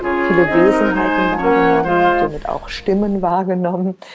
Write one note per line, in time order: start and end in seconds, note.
0.00 0.47 C#3
0.00 0.45 F4
0.00 0.71 G#4
0.00 0.45 C#5
0.45 0.93 C4
0.45 1.37 D#4
0.45 0.91 D#5
0.71 0.94 A#4
0.93 1.39 G#3
0.93 1.37 C5
0.93 1.40 G#5
1.37 1.84 A#3
1.37 1.83 C#4
1.37 1.83 C#5
1.37 1.85 F#5
1.83 2.30 G#3
1.83 2.29 F4
1.83 2.28 C5
1.83 2.31 F5